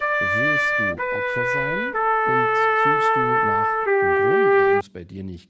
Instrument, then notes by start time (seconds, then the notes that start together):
trumpet
0.00 D5
0.98 B4
1.93 A4
3.86 G4